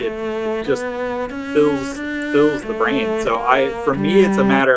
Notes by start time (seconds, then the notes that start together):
0.00 A3
0.65 B3
1.29 C#4
1.95 D4
2.62 A3
3.27 A#3
3.95 G3